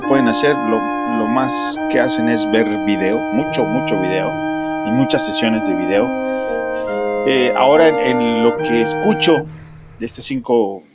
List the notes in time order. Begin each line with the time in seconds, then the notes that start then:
0.00 D4 F4 A#4 G#5
1.72 D#4 G5
3.47 D#3
4.33 D#4
5.59 D4
5.98 C4 C5
6.47 A#3
6.86 G#3 F5
7.72 A#3 D4 A#4
8.55 D#3 A#3 G5